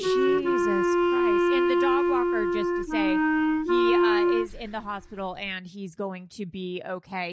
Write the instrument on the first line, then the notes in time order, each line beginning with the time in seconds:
clarinet
0.00 F#4
0.42 F4
2.86 D#4
3.65 F4